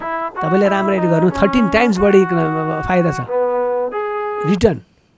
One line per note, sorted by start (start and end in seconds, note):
0.00 0.32 E4
0.36 0.65 F#4
0.65 0.96 E4
0.96 1.29 D#4
1.29 1.94 C#4
1.96 3.26 F#4
3.27 3.91 B3
3.91 4.57 G#4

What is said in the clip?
तपाईँले राम्ररी गर्नु थर्टिन टाइम्स बढी फाइदा छ। रिटर्न।